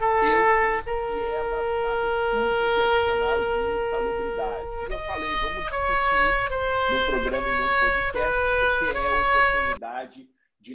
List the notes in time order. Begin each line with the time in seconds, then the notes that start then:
0.00 A4
0.86 A#4
4.90 D#5
5.71 C#5
6.50 C5
7.32 C#5
8.14 B4
8.94 C#5